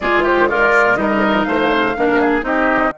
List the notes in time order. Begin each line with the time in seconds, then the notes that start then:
0.00 G#3 F4 G#4 D5
0.23 G4 C5
0.49 F4 A#4 D5
0.96 G3 D#4 A#4 D#5
1.43 A3 C5 F5
1.97 A#3 D4 A#4
2.20 G#4
2.42 C4 D#4 G4 D#5